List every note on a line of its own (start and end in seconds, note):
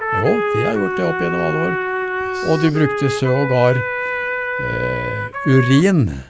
0.00 0.24 A4
0.24 0.74 G#4
0.74 2.73 F#4
2.74 3.23 G#4
3.23 5.32 B4
5.32 5.82 C#5